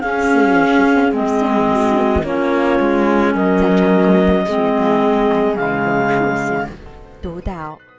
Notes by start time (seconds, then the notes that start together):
0.00 C#4 G#4 F5
1.11 G#3 C4 D#5
1.71 F#4
2.23 A#3 C#4 F4 C#5
2.79 G#3
3.34 F#3 A#4 D#5
4.45 G#3 C4 G#4
5.55 C#3 G#3 F5